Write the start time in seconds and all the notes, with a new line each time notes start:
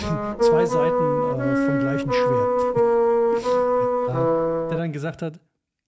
0.00 G#3
0.38 A#3
0.68 B3
1.37 C#4
2.07 B3
2.73 A#3
3.42 B3
4.12 E3